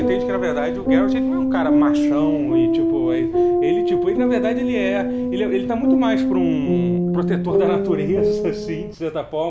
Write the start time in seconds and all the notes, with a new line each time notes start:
0.00 B3
0.85 C4
1.65 D4
2.48 E4
3.33 F4
4.15 B3
5.81 C4
6.65 F3
7.48 G3
8.14 G#3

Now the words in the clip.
entende que na verdade o Geralt ele não é um cara machão e tipo, é- ele, tipo, ele na verdade ele é. Ele, é- ele tá muito mais pra um protetor da natureza, assim, de certa forma.